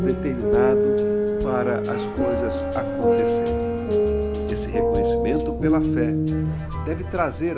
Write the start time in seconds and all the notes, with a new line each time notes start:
0.00 F#3
0.40 G#3
2.17 C#4
3.00 A#3
3.86 G#3
4.73 A#3
5.59 D#3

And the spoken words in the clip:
determinado para as coisas acontecerem. Esse reconhecimento pela fé deve trazer